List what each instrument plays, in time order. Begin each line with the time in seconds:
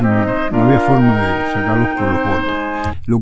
0.00 bassoon C4, clarinet D#4, oboe G4, flute D#5
0.26 oboe C5
0.49 bassoon D4, clarinet F4, oboe A#4, flute F5
0.98 bassoon D#4, clarinet D#4, flute G5
1.96 bassoon C4, oboe C5
2.45 bassoon G#3, flute G#5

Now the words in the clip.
y no, no había forma de sacarlos por los votos. Lo